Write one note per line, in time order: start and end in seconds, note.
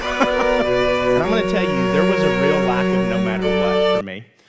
0.00 0.63 B3
0.00 4.01 F#4
0.00 0.31 B4
0.00 1.22 D5
0.31 0.62 A#4
0.62 1.22 B2
0.62 1.22 B4
1.22 4.01 F#3
1.22 3.39 A#4
1.22 3.39 C#5
3.41 4.01 A4
3.41 4.01 D5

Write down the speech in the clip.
and I'm going to tell you, there was a real lack of no matter what for me.